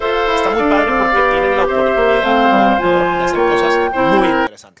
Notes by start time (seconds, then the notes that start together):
0.00 F4 A4 C5 F5
0.26 E4
0.58 D4 D5
0.86 C4
1.12 B3 G4
1.67 C4 C5 E5
1.96 A#3
2.22 A3 C4 F5
2.49 G3
2.78 F3 F4 G#5
3.33 A#3 C#5 G5
3.92 C4 E4 C5
4.21 A#4